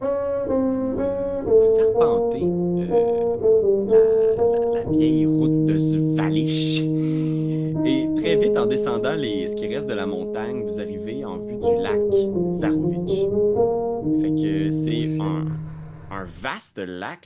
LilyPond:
\new Staff \with { instrumentName = "tuba" } { \time 4/4 \tempo 4 = 124 cis'4 c'4 cis'4 a4 | ais4 f4 ais4 a8 g8 | a4 ais4 dis2~ | dis1 |
dis'4 gis2.~ | gis1 | ais8 gis8 g8 f8 dis8 f8 g8 gis8 | ais4 dis2. | }